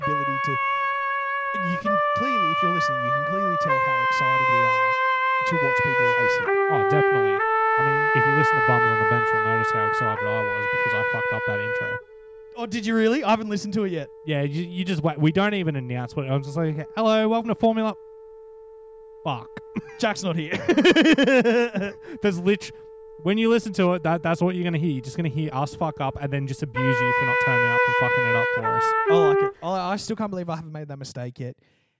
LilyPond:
\new Staff \with { instrumentName = "trumpet" } { \time 4/4 \tempo 4 = 65 cis''2 d''2 | c''2 b'4 g'4 | a'2. b'4~ | b'4 a'2.~ |
a'1~ | a'1~ | a'1~ | a'4 b'2 a'8 g'8 | }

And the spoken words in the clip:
ability to. You can clearly, if you're listening, you can clearly tell how excited we are to watch people race here. Oh, definitely. I mean, if you listen to Bums on the Bench, you'll notice how excited I was because I fucked up that intro. Oh, did you really? I haven't listened to it yet. Yeah, you, you just wait. We don't even announce what I'm just like, hello, welcome to Formula. Fuck. Jack's not here. There's lit. When you listen to it, that that's what you're gonna hear. You're just gonna hear us fuck up and then just abuse you for not turning up and fucking it up for us. I like it. I, I still can't believe I haven't made that mistake yet.